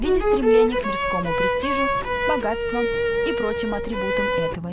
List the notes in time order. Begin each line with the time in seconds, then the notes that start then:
0.03 F#4
0.20 G#4
0.42 A4
0.71 B4
0.83 C#5
1.24 B4
1.61 C#5
2.04 B4
2.40 A#4
3.92 B4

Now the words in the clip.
виде стремления к мирскому престижу, богатствам и прочим атрибутам этого